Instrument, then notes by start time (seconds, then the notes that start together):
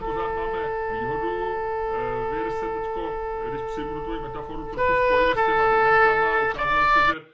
oboe
0.00 A4
4.76 B4
5.35 A4
6.57 D5